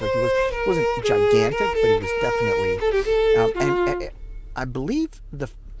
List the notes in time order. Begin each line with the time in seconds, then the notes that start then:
0.00 C5
0.51 A#4
1.02 G#4
1.51 A#4
1.75 A4
2.02 A#4
2.80 A4
2.91 G4
3.05 A4
3.55 F4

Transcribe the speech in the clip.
Like he was he wasn't gigantic, but he was definitely. Um, and uh, I believe the